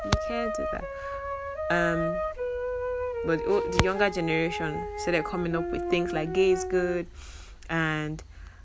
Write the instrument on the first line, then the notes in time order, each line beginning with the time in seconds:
flute
0.00 D#5
0.80 C#5
1.55 D#5
2.36 B4
3.13 A#4
3.92 G#4
5.47 F4
6.23 F#4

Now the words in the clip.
You can't do that. Um but the younger generation started coming up with things like gay is good and